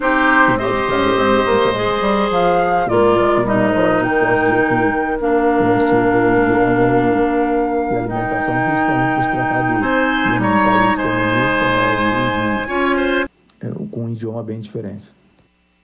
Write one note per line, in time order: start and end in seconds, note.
0.00 0.87 C4
0.00 0.58 D#4
0.00 0.58 G4
0.00 0.57 C5
0.57 1.74 G4
0.57 2.88 C5
0.57 2.30 D#5
0.87 1.16 C#4
1.16 1.44 C4
1.45 1.73 A#3
1.73 2.00 G#3
1.73 2.87 G#4
2.00 2.29 G3
2.30 2.87 F3
2.30 2.88 F5
2.87 3.19 A#3
2.87 3.45 F4
2.87 9.80 A#4
2.87 3.46 D5
3.19 3.43 G#3
3.43 3.72 G3
3.43 5.19 D#4
3.43 4.02 D#5
3.75 4.04 F3
4.02 5.19 D#3
4.02 5.18 G5
5.19 8.06 A#3
5.19 8.08 D4
5.19 8.09 F5
8.06 9.79 D#4
8.06 12.67 D#4
8.06 9.81 G5
9.80 10.37 C4
9.80 10.39 C5
9.80 10.39 G#5
10.37 10.95 G3
10.37 10.97 C#5
10.37 10.96 A#5
10.96 12.68 G#3
10.96 12.67 C5
10.96 13.27 G#5
12.67 13.26 C#4
12.67 13.25 F4
12.67 12.96 C#5
12.96 13.25 C5